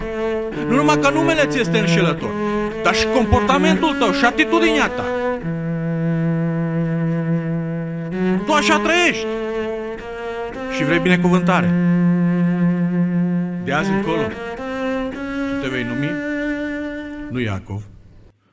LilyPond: \new Staff \with { instrumentName = "cello" } { \time 4/4 \tempo 4 = 111 a4 d4 cis8 d8 e4 | gis4 a4 gis8 fis8 cis'4 | a4 b4 e2~ | e2. fis8 gis8~ |
gis8 a2 ais4 c'8~ | c'8 f2.~ f8~ | f4. g8 a8 ais8 c'4 | cis'4 d'2. | }